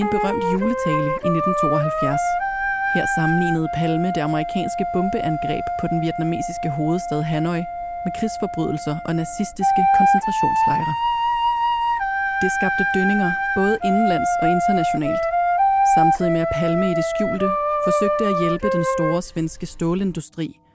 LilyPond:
\new Staff \with { instrumentName = "flute" } { \time 4/4 \tempo 4 = 100 gis'8 ais'8 c''4 d''4 dis''8 f''8 | g''2 f''2~ | f''1~ | f''1 |
g''4 a''4 ais''2 | g''2. f''4~ | f''4 e''8 f''8 g''4 e''4~ | e''4 d''2 c''4 | }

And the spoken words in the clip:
en berømt juletale i 1972. Her sammenlignede Palme det amerikanske bombeangreb på den vietnamesiske hovedstad Hanoi med krigsforbrydelser og nazistiske koncentrationslejre. Det skabte dønninger både indenlands og internationalt. Samtidig med at Palme i det skjulte forsøgte at hjælpe den store svenske stålindustri